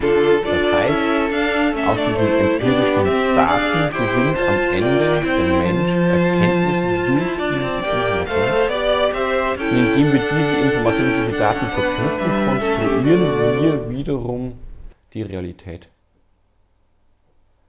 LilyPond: <<
  \new Staff \with { instrumentName = "violin" } { \time 4/4 \tempo 4 = 138 a'4 d''4 e''4 f''4 | e''8 d''8 c''4 d''4 e''4 | f''4 g''4 a''4 g''4~ | g''4 a''2.~ |
a''2 g''4 f''4 | d''4 e''4 g''4 fis''4~ | fis''4 g''4 fis''2 | e''2 d''2 | }
  \new Staff \with { instrumentName = "violin" } { \time 4/4 f'4 a'2.~ | a'2 g'2 | d''4 c''2 d''4 | c''1~ |
c''4 d''2 c''4 | d''4 c''4 a'2~ | a'2. b'4~ | b'4 a'8 g'8 fis'2 | }
  \new Staff \with { instrumentName = "viola" } { \time 4/4 d'4 f'4 e'4 d'4 | cis'8 d'8 e'4 d'4 c'4 | gis'4 g'4 f'2 | e'4 f'2.~ |
f'2 g'4 a'4 | g'2 e'4 d'4~ | d'4 e'4 d'2~ | d'4 cis'4 a2 | }
  \new Staff \with { instrumentName = "cello" } { \time 4/4 d4 d'4 cis'4 d'4 | a2 b4 c'4 | d'4 e'4 f'4 ais4 | c'4 f2. |
f'8 e'8 d'8 c'8 ais4 a4 | b4 c'4 cis'4 d'4~ | d'4 cis'4 d'8 cis'8 b8 a8 | g4 a4 d2 | }
>>